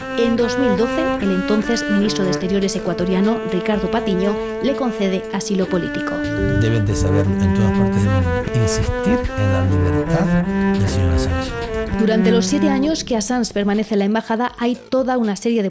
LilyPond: \new Staff \with { instrumentName = "cello" } { \time 4/4 \tempo 4 = 149 c'4 b4 c'4 cis'4 | d'4 d4 a2~ | a1~ | a2 d'2~ |
d'4 d4 g2 | c'8 b8 a4 b4 c'4 | d4 e8 f8 g4 c4 | c'8 ais8 a8 g8 fis4 g4 | }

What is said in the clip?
En 2012, el entonces ministro de Exteriores ecuatoriano, Ricardo Patiño, le concede asilo político. Deben de saberlo en todas partes del mundo. Insistir en la libertad del señor Assange. Durante los siete años que Assange permanece en la embajada hay toda una serie de